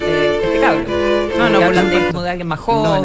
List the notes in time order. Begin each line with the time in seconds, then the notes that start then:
0.00 D4 F4 A4 D5
0.39 A3 E4 C5
0.86 G#3 F4 B4 D5
1.26 A4 C5
1.32 A3 E4
1.73 D4 F4 F5
1.93 B4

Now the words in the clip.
eh, este cabro. No, no, hablan de, como de alguien más No, joven.